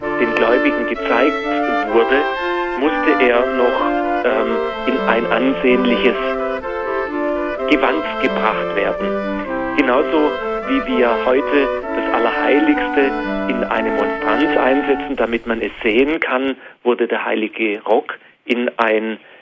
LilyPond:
<<
  \new Staff \with { instrumentName = "flute" } { \time 4/4 \tempo 4 = 127 d''2 e''4 f''4 | g''4 a''4 g''8 f''8 e''4 | f''4 e''2 d''4~ | d''4 e''4 c''4 d''4 |
e''2 d''2 | c''4 e''2. | d''4 e''4 fis''2 | e''2 fis''2 | }
  \new Staff \with { instrumentName = "oboe" } { \time 4/4 a'2 e''4. d''8 | c''2 d''4 c''4~ | c''8 b'8 c''2. | b'4 c''8 b'8 a'4. b'8 |
c''2. b'4 | g'4 c''4. d''8 c''4 | b'4 a'2 b'4~ | b'4 a'2. | }
  \new Staff \with { instrumentName = "clarinet" } { \time 4/4 f'2 a'2 | g'4 f'4 d'4 g'4 | f'4 g'4 a'2 | g'2 a'8 g'8 f'4 |
g'4 a'2 g'8 d'8 | e'4 g'4 a'8 b'8 a'4 | fis'4 e'4 d'2~ | d'4 cis'4 d'4 cis'4 | }
  \new Staff \with { instrumentName = "bassoon" } { \time 4/4 d4 d'4 cis'4 d'4 | e'4 f'4 b4 c'4 | d'4 c'8 ais8 a8 g8 f4 | g4 c'4 f'8 e'8 d'4 |
c'8 b8 a8 g8 f4 g4 | c4 c'8 b8 a8 gis8 a4 | b4 cis'4 d'8 cis'8 b8 a8 | g4 a4 d2 | }
>>